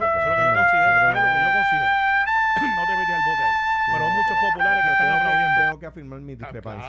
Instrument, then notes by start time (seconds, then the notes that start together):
trumpet
0.00 E5
0.55 F5
1.14 G5
2.26 A5
4.58 G5